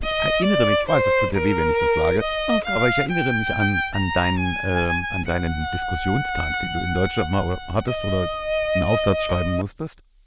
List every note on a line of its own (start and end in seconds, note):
0.02 0.42 D#5
0.42 0.85 D5
0.87 1.31 C5
1.34 2.19 A#4
2.19 2.63 D#5
2.64 3.08 F5
3.08 3.93 G5
3.93 4.37 A#5
4.37 5.24 G#5
5.25 7.86 F#5
7.86 9.62 D#5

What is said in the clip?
Ich erinnere mich, ich weiß, das tut ja weh, wenn ich das sage, oh aber ich erinnere mich an, an, deinen, ähm, an deinen Diskussionstag, den du in Deutschland mal hattest oder einen Aufsatz schreiben musstest.